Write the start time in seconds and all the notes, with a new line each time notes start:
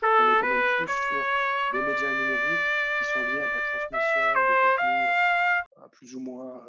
0.02 A4
0.42 B4
0.87 C#5
1.73 D5
3.92 E5
4.34 C5
4.77 F5